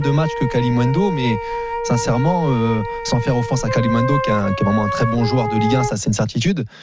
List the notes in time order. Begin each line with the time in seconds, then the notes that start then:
0.00 A#4
3.66 C5
4.41 C#5
5.16 G#4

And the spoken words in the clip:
de matchs que Kalimundo, mais sincèrement, euh, sans faire offense à Kalimundo, qui est, vraiment un très bon joueur de Ligue 1, ça c'est une certitude.